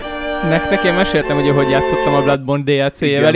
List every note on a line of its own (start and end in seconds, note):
0.00 1.18 A#3
0.00 1.21 D4
0.00 1.18 D5
0.00 1.20 G5
1.20 2.35 A3
1.20 2.35 F#4
1.20 2.35 C5
1.20 2.35 A5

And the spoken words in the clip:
Nektek én meséltem, hogy hogy játszottam a Bloodborne DLC-jével.